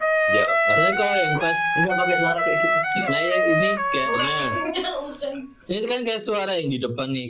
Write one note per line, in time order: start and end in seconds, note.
0.00 0.47 D#5
0.47 0.92 E5
0.92 1.39 F#5
1.40 1.87 G#5
1.89 2.36 F#5
2.37 2.83 E5
2.83 3.07 F#5
3.07 3.30 E5
3.30 3.76 D#5
3.76 4.71 C#5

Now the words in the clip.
jawab Mas. Soalnya kalau yang pas Enggak pakai suara kayak gitu. Nah ya ini kayak nah ini kan kayak suara yang di depan nih.